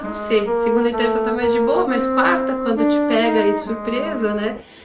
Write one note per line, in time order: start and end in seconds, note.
0.03 0.45 G#3
0.45 0.91 A#3
0.91 1.37 A3
1.40 1.86 A#3
1.86 2.75 C4
2.75 3.20 D4
3.20 3.65 D#4
3.65 4.57 G#3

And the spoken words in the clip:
você. Segunda e terça tá mais de boa, mas quarta, quando te pega aí de surpresa, né?